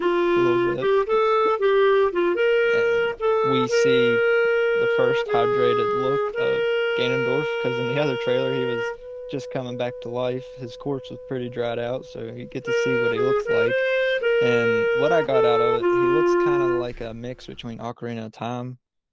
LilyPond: \new Staff \with { instrumentName = "clarinet" } { \time 4/4 \tempo 4 = 114 f'4. g'8 a'4 g'4 | f'8 ais'4. a'4 ais'4~ | ais'2 gis'2 | ais'1~ |
ais'4 b'2.~ | b'1 | ais'4 gis'8 ais'8 c''4 ais'4~ | ais'4 a'4 f'2 | }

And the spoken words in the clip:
a little bit. And we see the first hydrated look of Ganondorf because in the other trailer he was just coming back to life. His corpse was pretty dried out, so you get to see what he looks like. And what I got out of it, he looks kind of like a mix between Ocarina of Time